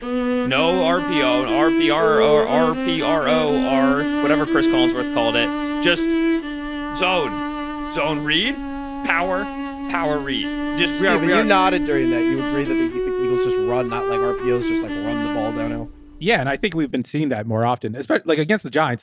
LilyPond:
\new Staff \with { instrumentName = "viola" } { \time 4/4 \tempo 4 = 121 b4 c'4 d'4 e'4 | a4 b8 c'8 d'8 b8 c'4 | d'4 e'4 d'2 | e'4 d'2.~ |
d'4 cis'2.~ | cis'4 d'2. | e'4 d'8 e'8 fis'2 | g'4 fis'8 e'8 d'2 | }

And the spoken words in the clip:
No RPO, and RPR or RPRO or whatever Cris Collinsworth called it. Just zone, zone read, power, power read. Just we are, Steven, we you nodded during that. You agree that the, you think the Eagles just run, not like RPOs, just like run the ball downhill. Yeah, and I think we've been seeing that more often, especially like against the Giants.